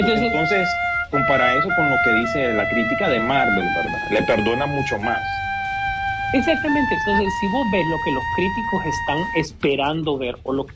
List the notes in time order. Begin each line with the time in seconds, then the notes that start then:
0.00 F5
1.12 E5
1.68 F5
2.22 E5
3.31 F5
3.59 G5
3.87 G#5
5.01 G5
6.66 A5
7.23 A#5